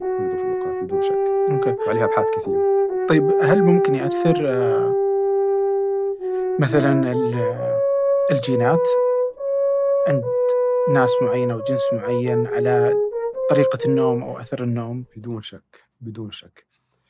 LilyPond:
\new Staff \with { instrumentName = "horn" } { \time 4/4 \tempo 4 = 135 fis'2 g'2 | a'4. g'4 fis'8 g'4~ | g'4 f'4 g'2~ | g'2 fis'4 e'4 |
a'8 b'8 cis''2 b'4~ | b'4 cis''2 b'4~ | b'2 cis''4 b'8 a'8 | gis'4. ais'8 c''4 ais'4 | }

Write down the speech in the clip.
وجدوا فروقات بدون شك. أوكي. وعليها أبحاث كثيرة. طيب هل ممكن يأثر آه، مثلا الجينات عند ناس معينه أو جنس معين على طريقة النوم أو أثر النوم؟ بدون شك بدون شك.